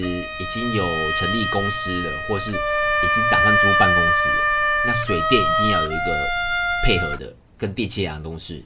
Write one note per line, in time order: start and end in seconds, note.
0.02 2.52 D#5
2.52 5.06 D5
5.06 5.89 D#5
5.89 7.16 F5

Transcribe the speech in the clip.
已经有成立公司了，或是已经打算租办公室了，那水电一定要有一个配合的，跟电器行的东西。